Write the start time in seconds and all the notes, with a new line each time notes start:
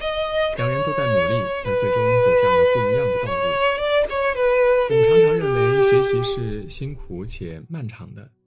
0.00 D#5
0.57 C#5
1.64 B4
3.26 C#5
3.78 D5
4.09 C#5
4.35 B4
4.89 A4
5.40 G4